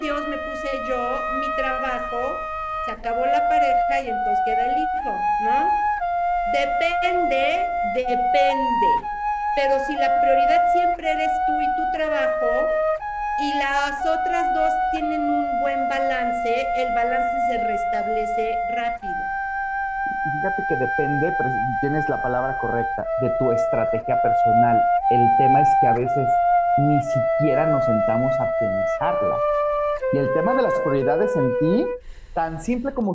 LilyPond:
\new Staff \with { instrumentName = "flute" } { \time 4/4 \tempo 4 = 60 dis''2. f''4 | fis''4 gis''4 f''2 | fis''8 ais''8 gis''4 f''4 fis''4 | dis''4 gis''4 fis''4 f''4~ |
f''2. g''4~ | g''2. e''4 | f''4 g''4 f''4 e''4~ | e''4 d''4 c''4 b'4 | }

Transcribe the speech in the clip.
Dios, me puse yo, mi trabajo, se acabó la pareja y entonces queda el hijo, ¿no? Depende, depende. Pero si la prioridad siempre eres tú y tu trabajo y las otras dos tienen un buen balance, el balance se restablece rápido. Fíjate que depende, tienes la palabra correcta, de tu estrategia personal. El tema es que a veces ni siquiera nos sentamos a pensarla. Y el tema de las prioridades en ti, tan simple como